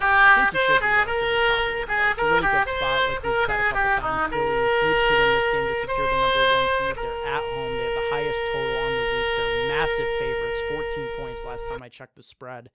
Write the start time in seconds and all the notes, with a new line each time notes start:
0.00 G4
0.54 C5
0.80 G#4
1.06 A#4
1.88 G#4
2.17 A#4
2.42 G4
2.66 C5
3.23 A#4
3.48 G#4
3.74 G4
4.01 D#4
4.31 A#4
5.87 C5
6.96 A#4